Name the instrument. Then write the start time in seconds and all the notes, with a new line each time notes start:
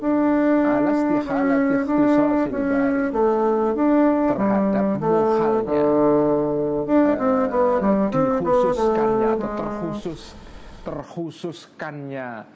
bassoon
0.00 D4
1.24 C#4
1.86 D4
2.50 C#4
3.12 A3
3.75 D4
4.37 G3
5.00 A3
5.65 D3
6.86 D4
7.18 C4
7.50 B3
7.80 G3
8.11 C4
8.43 B3
8.75 A3
9.38 G#3